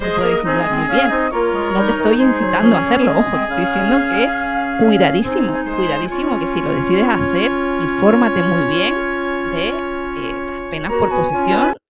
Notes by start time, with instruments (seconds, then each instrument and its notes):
0.00 bassoon G#3, clarinet G#4, oboe C5, flute D#5
0.19 bassoon A#3, oboe A#4
0.42 bassoon C4, clarinet D#4, oboe G#4
0.63 bassoon G#3, clarinet C4
0.86 bassoon C#4, clarinet C#4, flute F5
1.08 bassoon C4, clarinet D#4, flute D#5
1.30 bassoon A#3, clarinet F4, oboe A#4, flute C#5
1.52 bassoon G#3
1.73 bassoon G3, clarinet D#4
1.97 bassoon D#3
2.17 bassoon G#3, oboe G#4, flute C5
2.39 bassoon F#3
2.59 bassoon F3, clarinet C#4, flute C#5
2.85 bassoon C#3
3.05 bassoon G#3, flute D#5
3.26 clarinet C4
3.47 bassoon C#3, clarinet C#4, flute F5
4.77 bassoon C#4
5.21 bassoon C4, clarinet D#4, flute G#5
5.64 bassoon G#3, oboe C5
6.07 bassoon C#4, clarinet F4, oboe C#5
10.88 bassoon A#3, clarinet F#4, flute A#5
11.08 bassoon B3, flute G#5
11.30 bassoon C#4, clarinet F4
11.50 oboe B4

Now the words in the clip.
se puede disimular muy bien, no te estoy incitando a hacerlo, ojo, te estoy diciendo que cuidadísimo, cuidadísimo, que si lo decides hacer, infórmate muy bien de eh, las penas por posesión,